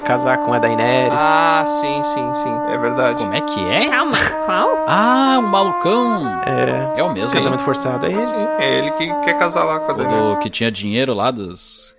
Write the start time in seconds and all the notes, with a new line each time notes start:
0.00 D4
4.30 D#4
5.24 F4
6.23 F#4
6.69 D#4
7.16 C#4
8.14 D#4
9.06 D4
9.51 D#4
10.02 D4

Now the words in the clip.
casar com a Daenerys. Ah, sim, sim, sim. É verdade. Como é que é? Calma, qual? Ah, um malucão. É. É o mesmo. Casamento forçado. É ele. Sim, é ele que quer casar lá com a O Daenerys. do que tinha dinheiro lá dos.